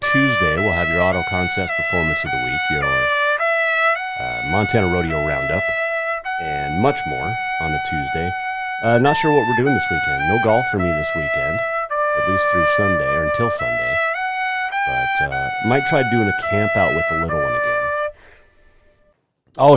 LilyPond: \new Staff \with { instrumentName = "trumpet" } { \time 4/4 \tempo 4 = 106 d''4 e''4 fis''4 e''4 | fis''4 d''4 e''4 fis''4~ | fis''4 e''2 fis''4~ | fis''1 |
a''4 fis''4 g''8 fis''8 e''4~ | e''4 d''2. | e''4 fis''4 g''4 fis''4~ | fis''4 e''4. d''4. | }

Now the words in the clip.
Tuesday. We'll have your Auto Concepts Performance of the Week, your uh, Montana Rodeo Roundup, and much more on a Tuesday. Uh, not sure what we're doing this weekend. No golf for me this weekend, at least through Sunday or until Sunday. But uh, might try doing a camp out with the little one again. Oh,